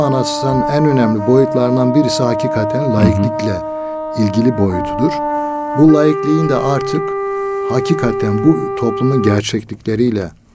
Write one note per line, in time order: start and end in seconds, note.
0.00 1.16 D4
1.16 4.69 D#4
4.71 5.87 D4
5.87 9.40 G4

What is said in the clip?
anayasanın en önemli boyutlarından birisi hakikaten laiklikle ilgili boyutudur. Bu laikliğin de artık hakikaten bu toplumun gerçeklikleriyle